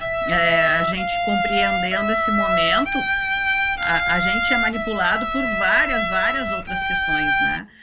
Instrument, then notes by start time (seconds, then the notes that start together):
violin
0.00 E5
0.96 F5
1.90 E5
2.85 G5
3.77 F5
4.72 E5
6.66 G5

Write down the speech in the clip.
é, a gente compreendendo esse momento, a, a, gente é manipulado por várias, várias outras questões, né?